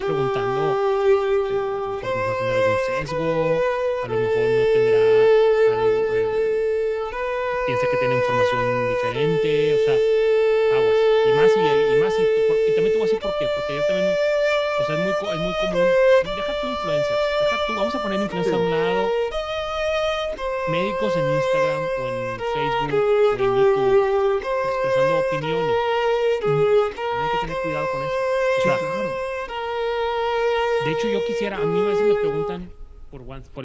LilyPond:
\new Staff \with { instrumentName = "violin" } { \time 4/4 \tempo 4 = 59 g'2 c''4 b'4 | a'2. b'4~ | b'4 a'2.~ | a'4 d''2 dis''8 c''8 |
d''2 ais'4 dis''4 | c''2 ais'8 gis'8 g'4 | c''4 ais'4 gis'8 ais'8 c''4~ | c''4 ais'2 gis'4 | }